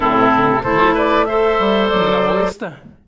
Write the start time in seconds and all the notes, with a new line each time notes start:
0.00 A2 C4 E4 A4
0.63 A3 E4 A4 C5
0.94 B4 D5
1.24 A4 C5 E5
1.59 G3
1.88 F#3 D5